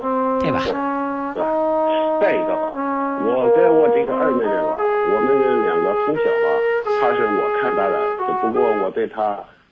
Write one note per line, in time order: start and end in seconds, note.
0.00 0.68 C4
0.71 1.37 C#4
1.37 2.73 D#4
2.73 3.38 C#4
3.38 4.07 A#3
4.08 4.42 C4
4.44 4.77 D#4
4.77 6.14 G#4
6.14 6.82 A#4
6.85 8.18 G#4
8.18 8.52 F#4
8.54 8.87 G#4